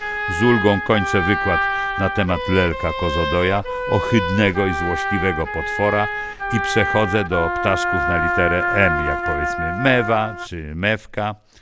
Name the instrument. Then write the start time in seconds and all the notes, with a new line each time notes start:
oboe
0.00 G#4
0.90 G4
2.27 B4
2.70 C5
3.64 B4
4.54 G4
5.44 G#4
6.39 G4
7.29 F4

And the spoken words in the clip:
Z ulgą kończę wykład na temat lelka kozodoja, ohydnego i złośliwego potwora i przechodzę do ptaszków na literę M, jak powiedzmy mewa czy mewka.